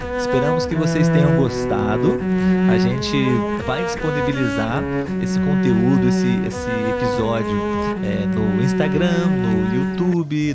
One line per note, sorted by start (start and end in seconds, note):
0.00 0.70 B3
0.74 1.46 E3
1.46 2.19 B2
2.19 2.91 F#3
2.91 3.60 G#3
3.60 3.96 A#3
4.00 4.33 B3
4.33 4.69 C#4
4.70 5.06 C#3
5.07 6.51 F#3
6.51 7.23 B3
7.23 7.95 G#3
7.95 10.12 F#3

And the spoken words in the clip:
Esperamos que vocês tenham gostado. A gente vai disponibilizar esse conteúdo, esse, esse episódio é, no Instagram, no YouTube,